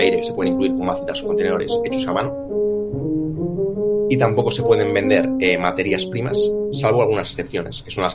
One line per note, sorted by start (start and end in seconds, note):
0.00 0.40 A#3
0.40 0.82 C4
0.82 1.22 C#4
1.22 1.64 G#3
1.69 1.89 A#3
1.89 2.09 C4
2.09 2.49 C#4
2.49 2.91 G#3
2.92 3.01 C#3
3.01 3.32 D#3
3.37 3.56 F3
3.56 3.74 G3
3.74 4.58 G#3
4.60 5.02 A#3
5.02 5.43 C4
5.43 5.85 C#4
5.85 6.27 F#3
6.30 6.72 G#3
6.72 7.14 C#3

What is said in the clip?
aire que se pueden incluir con macetas o contenedores hechos a mano. Y tampoco se pueden vender materias primas, salvo algunas excepciones, que son las